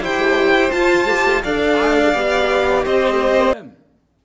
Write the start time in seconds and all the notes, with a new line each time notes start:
0.00 E4 G4 C5 G5
0.70 F4 A5
1.08 G4
1.43 D4 A4 D5 F5
2.12 B3 G4
2.84 C4 C5 D#5